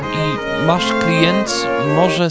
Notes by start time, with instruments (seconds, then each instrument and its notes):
0.00 double bass G#3, horn D#4, trumpet C5, violin D#5
0.37 horn C#4, trumpet A#4
0.74 double bass A3, horn C4, trumpet C5, violin F5
1.13 violin D#5
1.46 double bass A#3, horn C#4, trumpet F4, violin C#5
1.84 horn D#4, trumpet G4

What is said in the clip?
i masz klient może